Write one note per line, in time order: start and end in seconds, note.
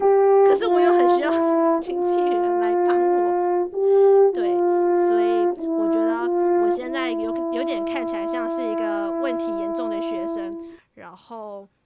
0.00 0.60 G4
0.60 1.20 F4
1.20 1.82 E4
1.86 3.72 F4
3.72 4.32 G4
4.32 5.56 F4
5.57 6.17 E4
6.17 6.79 F4
6.80 10.79 E4